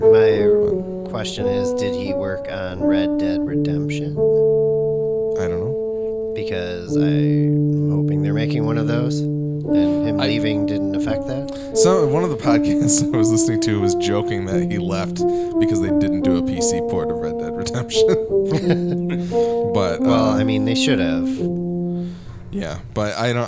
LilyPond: \new Staff \with { instrumentName = "tuba" } { \time 4/4 \tempo 4 = 87 a8 gis8 fis4 b4 cis'4 | d'4 d4 a2~ | a2 d2~ | d2 d'2 |
cis'4 a4 d'4 e'4 | f'4 f4 f'8 e'8 d'8 c'8 | ais2 a8 g8 f4 | ais4 c'2 f4 | }